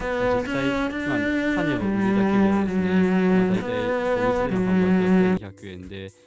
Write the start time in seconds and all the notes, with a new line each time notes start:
0.00 B3
0.46 C#4
0.90 D4
1.80 G3
2.66 F#3
3.61 B3
4.49 F#3